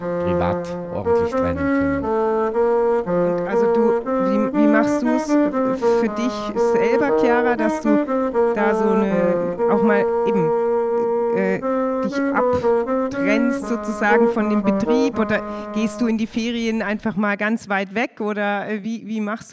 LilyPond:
\new Staff \with { instrumentName = "bassoon" } { \time 4/4 \tempo 4 = 119 f2 ais8 c'8 cis'4 | a4 ais4 f4 ais4 | c'4 d'4 dis'8 d'8 c'8 ais8 | gis4 ais4 dis4 dis'8 d'8 |
c'8 ais8 a4 f4 ais4~ | ais2. c'4 | cis'8 b8 ais8 c'8 cis'4 gis4 | ais8 gis8 g8 dis8 gis2 | }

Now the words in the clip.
privat ordentlich trennen können. Und also du, wie, wie machst du es für dich selber, Chiara, dass du da so eine, auch mal eben äh, dich abtrennst sozusagen von dem Betrieb oder gehst du in die Ferien einfach mal ganz weit weg oder äh, wie, wie machst